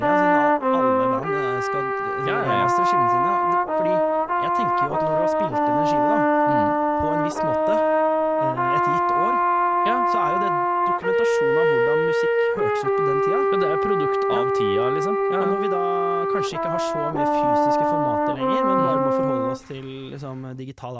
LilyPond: \new Staff \with { instrumentName = "trombone" } { \time 4/4 \tempo 4 = 98 d'4 c'4 g'2 | f'2 dis'4 f'4 | dis'4 d'2. | dis'2 f'2~ |
f'2 ais'2~ | ais'8 gis'8 g'2.~ | g'2. e'4 | d'2 c'2 | }